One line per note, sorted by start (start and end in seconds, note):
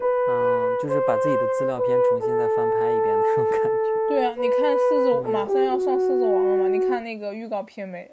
0.00 0.88 B4
0.88 1.75 C5
1.76 2.20 B4
2.20 4.36 A4
4.36 5.24 B4
5.24 5.46 A4
5.47 5.68 G4
5.68 7.00 F#4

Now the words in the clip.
嗯，就是把自己的资料片重新再翻拍一遍那种感觉。对啊，你看狮子马上要上狮子王了嘛？你看那个预告片没？